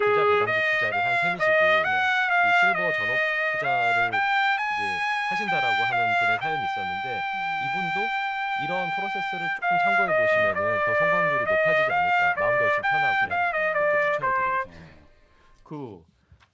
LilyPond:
\new Staff \with { instrumentName = "trumpet" } { \time 4/4 \tempo 4 = 131 gis'4 dis''4 f''4 dis''4 | fis''4 f''4 dis''2 | f''4 g''4 gis''2 | g''4 f''4 g''2~ |
g''1~ | g''4 f''4 dis''4 d''4~ | d''4 dis''4 f''4 d''4 | g''4 f''8 dis''8 d''4 c''4 | }